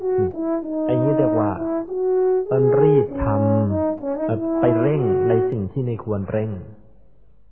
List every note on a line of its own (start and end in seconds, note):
0.00 0.31 F#4
0.33 0.62 E4
0.62 1.54 D#4
1.56 1.86 E4
1.88 2.45 F#4
2.45 3.06 G#4
3.08 3.67 C#4
3.67 3.97 D#4
4.00 4.15 C#4
4.15 4.31 D#4
4.31 4.91 E4
4.91 5.52 F#4